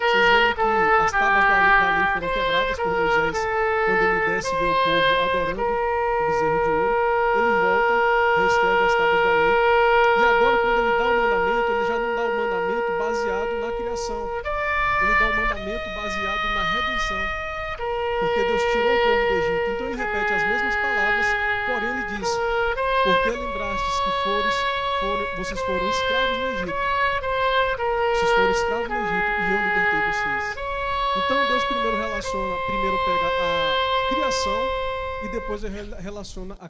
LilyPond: \new Staff \with { instrumentName = "oboe" } { \time 4/4 \tempo 4 = 54 ais'8 a'8 g'4 c''8 ais'8 a'4 | c''4 ais'2.~ | ais'1~ | ais'4 d''4 dis''2 |
ais'2 gis'2 | ais'8 c''8 cis''2 c''4 | cis''8 c''8 ais'4 gis'4. cis''8~ | cis''4 c''2. | }